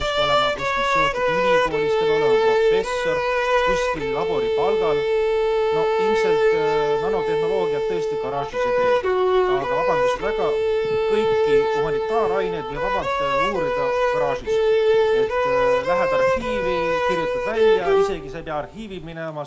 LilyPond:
\new Staff \with { instrumentName = "violin" } { \time 4/4 \tempo 4 = 106 d''4 cis''4 b'4 a'4~ | a'4 b'2 a'4~ | a'1~ | a'2. b'4 |
fis'4 b'4 a'2~ | a'2~ a'8 b'8 cis''4 | b'4. a'4. b'4 | c''4 b'2 a'8 g'8 | }